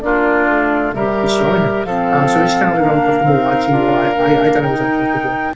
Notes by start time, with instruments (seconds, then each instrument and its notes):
0.00 bassoon A#3, clarinet D4, oboe F4, flute D5
0.47 bassoon A3
0.93 bassoon G3, clarinet G4, oboe A#4, flute E5
1.84 bassoon F3, clarinet C4, oboe A4, flute F5
2.77 bassoon A#3, clarinet D4, oboe A#4
3.23 bassoon C4, clarinet D#4
3.69 bassoon D4, clarinet F4
4.13 bassoon A#3, clarinet D4
4.61 bassoon D#4, clarinet D#4, flute G5